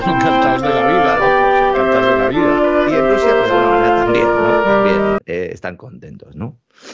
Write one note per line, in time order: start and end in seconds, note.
0.00 1.17 C4
0.00 0.60 E4
0.00 0.58 C5
0.00 0.58 G5
0.61 1.18 A4
0.61 1.73 D5
0.61 1.18 F5
1.18 1.74 B3
1.18 2.34 G4
1.18 1.73 G5
1.73 2.32 C4
1.73 2.31 C5
1.73 2.31 E5
2.32 2.89 D4
2.32 2.91 F4
2.32 2.61 A4
2.32 2.90 D5
2.62 2.90 B4
2.89 3.18 C4
2.89 3.47 G4
2.89 4.06 C5
2.89 3.47 E5
3.20 3.48 A#3
3.47 4.05 A3
3.47 4.63 F4
3.47 4.06 F5
4.05 4.34 A#3
4.05 5.18 A#4
4.05 4.92 D5
4.34 4.63 A3
4.63 5.18 G3
4.63 5.18 G4
4.95 5.18 D#5